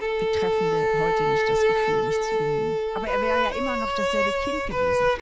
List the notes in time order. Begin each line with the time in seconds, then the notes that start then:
0.00 A4
3.06 B4
3.51 C#5
4.71 B4